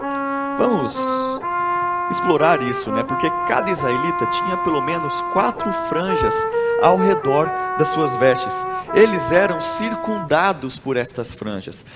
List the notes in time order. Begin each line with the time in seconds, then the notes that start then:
0.00 C#4
0.93 C4
1.41 F4
2.38 G4
2.86 C4
3.07 F4
3.54 E4
3.78 F4
5.58 E4
6.08 A4
6.52 A#4
6.97 A4
7.22 G4
7.43 F#4
8.88 E4